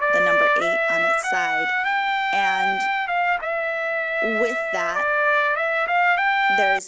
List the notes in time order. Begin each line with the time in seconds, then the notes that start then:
0.00 D5
0.60 E5
1.23 F#5
1.84 G5
3.07 F5
3.41 E5
4.94 D5
5.56 E5
5.87 F5
6.17 G5